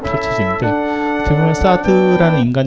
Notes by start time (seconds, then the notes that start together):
0.00 C#4 E4 A4 E5
0.61 D4 F#5
1.23 C#4
1.84 B3 B4 G5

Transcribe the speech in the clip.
펼쳐지는데 어떻게 보면 사드라는 인간